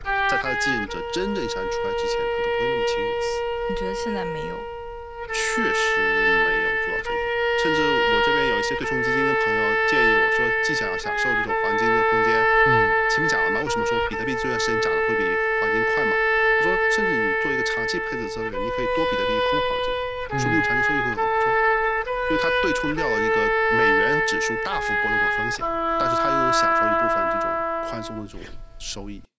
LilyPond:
\new Staff \with { instrumentName = "oboe" } { \time 4/4 \tempo 4 = 68 g'8 gis'8 ais'2.~ | ais'2 a'2 | ais'2 a'2~ | a'8 gis'8 a'2~ a'8 ais'8 |
a'1~ | a'4 b'2 gis'4 | a'4 b'4 a'2 | gis'4 e'2. | }